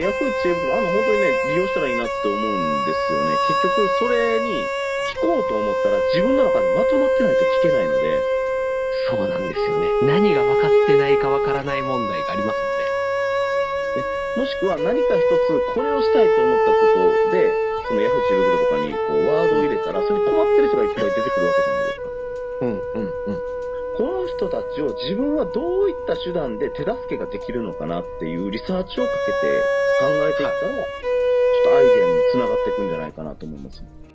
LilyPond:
\new Staff \with { instrumentName = "violin" } { \time 4/4 \tempo 4 = 58 c''2 cis''2~ | cis''4 c''2.~ | c''4~ c''16 gis'2 cis''8.~ | cis''2~ cis''16 b'4 a'8.~ |
a'4~ a'16 b'4 a'4 gis'8.~ | gis'16 cis''4 b'2~ b'8.~ | b'1 | cis''2 b'2 | }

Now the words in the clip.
ヤフー知恵袋、あの本当にね、利用したらいいなって思うんですよね。結局、それに聞こうと思ったら自分の中でまとまってないと聞けないので、そうなんですよね。何が分かってないか分からない問題がありますので。もしくは何か一つこれをしたいと思ったことで、そのヤフー知恵袋とかにこうワードを入れたら、それに困ってる人がいっぱい出てくるわけじゃないですか。うんうんうん。この人たちを自分はどういった手段で手助けができるのかなっていうリサーチをかけて考えていったら、ちょっとアイデアにもつながっていくんじゃないかなと思います。